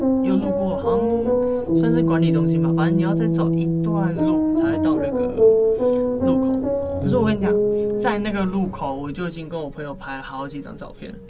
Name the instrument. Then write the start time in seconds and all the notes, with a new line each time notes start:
tuba
0.00 C4
0.42 C#4
0.83 A#3
1.25 B3
1.68 E3
4.17 D#4
4.54 E4
4.73 D#4
4.96 C#4
5.12 B3
5.37 A3
5.78 B3
6.20 C4
6.62 C#4
7.00 C#3
7.40 G#3